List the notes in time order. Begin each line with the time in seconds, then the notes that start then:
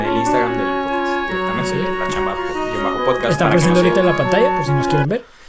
0.00 C#4 F4 C#5 A5
0.22 D4 F#4
0.43 C#4 G#5
0.88 F4
1.26 F#3 F#4 A#5
2.12 F#4
2.35 F4
2.53 D#4 D#5
2.75 C#4
2.95 B3 G#5
3.18 G#3
3.37 C#4 F4 C#5
3.59 B3 D#4
3.80 A#3 F4
4.01 G#3
4.22 F#3 F#4 A5
4.63 C#4 F4 G#5
4.87 B4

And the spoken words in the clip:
el Instagram del podcast, directamente, de la chamba bajo podcast. Está apareciendo ahorita en la pantalla, por si nos quieren ver.